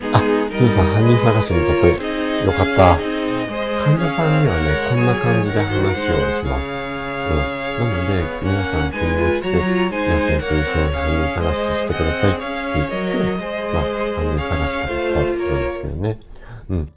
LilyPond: <<
  \new Staff \with { instrumentName = "violin" } { \time 4/4 \tempo 4 = 121 gis'4 dis''2 cis''4 | dis''4 f''4 dis''2 | f''4 fis''4 gis''4 fis''4~ | fis''4 f''2.~ |
f''4 fis''4 gis''4 ais''4 | gis''4 fis''4 f''4 dis''4 | fis''4 f''4 dis''2~ | dis''4 f''2 cis''4 | }
  \new Staff \with { instrumentName = "violin" } { \time 4/4 dis'4 ais'4 b'4 ais'4 | gis'2. c''4 | cis''2.~ cis''8 c''16 ais'16 | c''4 cis''2.~ |
cis''2 b'4 cis''4 | c''4 cis''2 c''4 | dis''4 cis''2 c''4~ | c''4 cis''4 c''4 ais'4 | }
  \new Staff \with { instrumentName = "viola" } { \time 4/4 b4 dis'4 gis'4 f'4 | dis'4 cis'4 dis'4 gis'4~ | gis'4 ais'4 gis'4 ais'8 fis'8 | dis'8 gis'2.~ gis'8~ |
gis'4 cis'4 dis'8 f'8 fis'8 f'8 | dis'4 ais'4 gis'2~ | gis'2 ais'4 gis'4~ | gis'2 f'2 | }
  \new Staff \with { instrumentName = "cello" } { \time 4/4 gis4 g4 gis4 ais4 | c'4 cis'4 c'4 gis4 | cis'8 c'8 ais8 gis8 fis8 f8 dis4 | gis4 cis2. |
cis'8 b8 ais4 gis4 fis4 | gis4 ais8 c'8 cis'4 gis4 | c'4 cis'4 fis4 gis4~ | gis4 cis'4 a4 ais4 | }
>>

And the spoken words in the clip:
あ、すずさん、犯人探しの例え、よかった。患者さんにはね、こんな感じで話をします。うん。なので、皆さん、腑に落ちて、じゃあ先生一緒に犯人探ししてくださいって言って、まあ、犯人探しからスタートするんですけどね。うん。